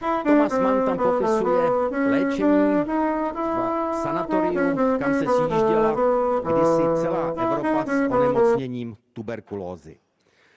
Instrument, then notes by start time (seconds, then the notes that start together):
bassoon
0.01 E4
0.24 D4
0.49 C4
0.97 B3
1.21 A3
1.43 B3
1.90 C#4
2.39 D4
2.86 D#4
3.34 E4
4.28 D#4
4.54 C#4
4.75 C4
4.99 C#4
5.25 B3
5.49 A3
5.94 B3
6.43 E3
7.35 E4
7.62 D#4
7.85 C#4
8.10 B3
8.34 A#3